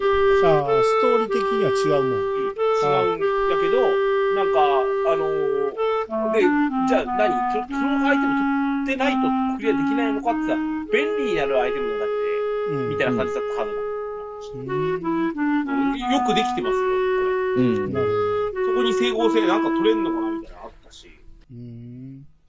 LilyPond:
\new Staff \with { instrumentName = "clarinet" } { \time 4/4 \tempo 4 = 94 g'4 a'4 g'2 | a'4 g'2.~ | g'4 a'8 a8 d'8 c'8 b4 | cis'2 c'4 cis'4 |
dis'4 gis'2.~ | gis'2. fis'8 e'8 | d'8 cis'8 b4 fis'2 | gis'4 fis'4 e'2 | }